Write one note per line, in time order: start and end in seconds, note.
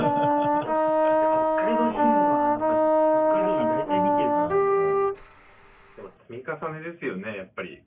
0.00 0.65 D4
0.65 1.94 D#4
1.96 2.58 D4
2.58 3.87 D#4
3.87 4.49 D4
4.49 5.14 G4